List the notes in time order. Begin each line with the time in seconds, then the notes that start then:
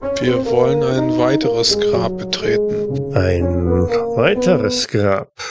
0.02 C#4
0.26 C4
0.45 A#3
0.97 D#4
1.42 A#3
1.69 G#3
1.92 F#3
2.41 G#3
2.89 C#3
3.40 C#4
3.66 B3
3.88 A#3
4.34 B3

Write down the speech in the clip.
Wir wollen ein weiteres Grab betreten. Ein weiteres Grab.